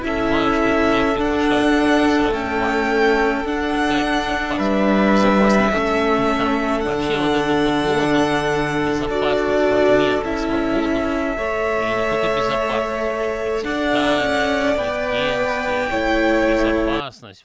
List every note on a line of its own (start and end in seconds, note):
0.00 1.17 C#4
0.00 1.13 E4
0.00 4.56 A4
0.00 1.17 E5
1.17 2.29 D4
1.17 2.31 D4
1.17 2.33 F#5
2.29 3.42 A3
2.29 3.44 C#4
2.29 3.46 G5
3.44 4.57 D4
3.44 5.72 D4
3.44 4.58 F#5
4.56 5.71 G3
4.56 5.70 B4
4.56 6.80 E5
5.72 6.85 A3
5.72 6.83 C#4
5.72 11.37 A4
6.80 9.08 D3
6.80 9.09 D4
6.80 9.07 F#5
9.08 10.21 D4
9.08 10.23 F#4
9.08 10.23 D5
10.23 11.36 C#4
10.23 11.37 E4
10.23 13.63 E5
11.37 13.63 A3
11.37 14.76 A4
11.37 13.63 C#5
13.63 14.20 D4
13.63 15.90 D5
13.63 14.76 F#5
14.20 14.76 C#4
14.76 15.89 B3
14.76 15.90 B4
14.76 17.00 G5
15.90 17.00 A3
15.90 17.00 E4
15.90 17.00 C#5